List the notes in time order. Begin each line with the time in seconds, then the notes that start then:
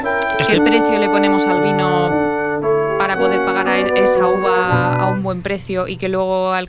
0.00 C#4 E4 A#4 G5
0.30 A4
0.53 D4 F#5
1.56 D3
2.10 D4
2.61 A3 E4 C#5
2.87 G4
3.13 A#3 C#4 F#4 F#5
3.64 B3 D5
3.88 B3
4.14 F#3 C#5
4.41 A#3
4.66 B2 D4 B4